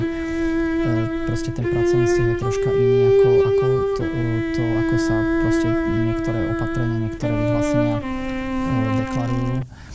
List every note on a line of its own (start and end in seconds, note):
0.00 1.60 E4
1.62 2.41 F4
2.41 4.00 G4
4.00 7.20 E4
7.22 8.01 D4
8.01 9.61 C4